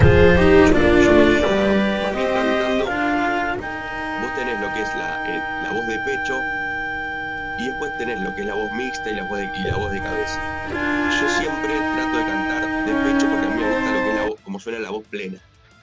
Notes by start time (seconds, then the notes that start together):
0.00 F3 F4 G#4 C5
0.35 D#4 G4
0.70 A#3 D4 F4 D5
1.07 A3
1.42 G3 G4 B4
2.13 C4 C5 D#5
2.84 D4 F4 A#4 F5
3.56 D#4 G5
5.72 D#3
9.99 D#4
10.72 D4 F4 G#5
11.43 D#4 G5
12.86 C#4
13.57 C4 C5 A5